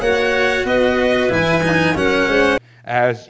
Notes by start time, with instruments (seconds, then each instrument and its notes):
0.00 tuba A#3, cello F#4, clarinet C#5, violin F#5
0.64 tuba B3, clarinet B4, violin D#5
1.29 tuba E3, cello E4, violin G#5
1.62 cello D#4
1.94 tuba F#3, cello C#4, clarinet A#4, violin F#5
2.27 tuba G#3, clarinet C5